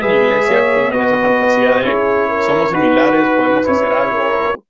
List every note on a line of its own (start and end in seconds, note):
0.00 0.48 G#3
0.00 0.92 G#4
0.00 0.46 B4
0.00 0.91 E5
0.46 0.91 A#3
0.46 0.91 C#5
0.91 1.82 B3
0.91 1.83 F#4
0.91 1.83 B4
0.91 1.82 D#5
1.83 2.73 C#4
1.83 2.72 E4
1.83 2.28 G#4
1.83 2.74 C#5
2.28 2.74 A#4
2.72 3.64 D#4
2.72 3.63 F#4
2.72 3.65 B4
2.72 4.11 B4
3.63 4.55 C#4
3.63 4.54 E4
3.63 4.55 C#5
4.11 4.55 A#4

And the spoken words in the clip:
en iglesia, como en esa fantasía de somos similares, podemos hacer algo.